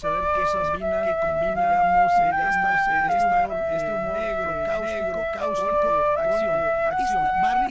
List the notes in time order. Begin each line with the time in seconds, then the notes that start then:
0.02 D5
0.80 E5
1.55 F5
2.31 G5
3.08 F5
3.48 E5
5.40 D5
6.16 E5
6.91 F#5